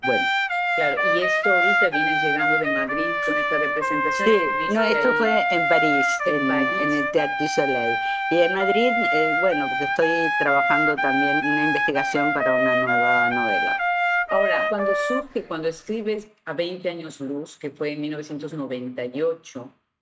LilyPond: \new Staff \with { instrumentName = "trumpet" } { \time 4/4 \tempo 4 = 126 g''4 f''4 d''8 dis''8 f''4 | g''4 f''8 dis''8 d''2 | c''2 ais'4 f''4~ | f''4 d''2 g''4~ |
g''2 f''2 | g''4 gis''4 f''4 g''4 | gis''4 g''8 f''8 dis''4 f''4 | g''4 f''4 dis''4 d''4 | }